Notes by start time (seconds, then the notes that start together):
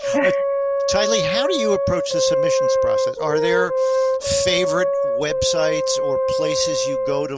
0.00 C#5
2.09 C5
3.17 A#4
3.67 C5
4.21 C#5
5.27 C5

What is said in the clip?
Uh, Tylee, how do you approach the submissions process? Are there favorite websites or places you go to